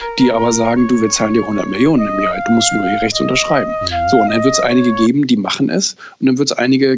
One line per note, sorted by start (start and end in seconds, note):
0.00 0.75 A#4
0.75 1.92 C#5
1.97 2.32 D#5
2.32 3.10 F5
3.11 3.89 D#5
3.90 4.28 F5
4.28 4.66 D#5
4.68 5.06 C#5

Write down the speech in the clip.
die aber sagen, du, wir zahlen dir 100 Millionen im Jahr, du musst nur hier rechts unterschreiben. Mhm. So, und dann wird es einige geben, die machen es und dann wird es einige